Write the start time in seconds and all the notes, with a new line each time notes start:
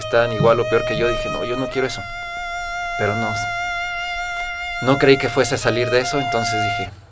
0.00 D#5
1.71 F5
5.61 D#5
6.01 F5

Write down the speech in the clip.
estaban igual o peor que yo, dije, no, yo no quiero eso pero no, no creí que fuese a salir de eso, entonces dije,